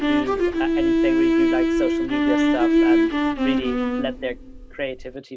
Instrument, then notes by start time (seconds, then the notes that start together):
viola
0.00 D4
0.26 G4
0.39 F4
0.53 E4
2.09 D4
2.58 E4
3.11 D4
3.36 C4
3.62 B3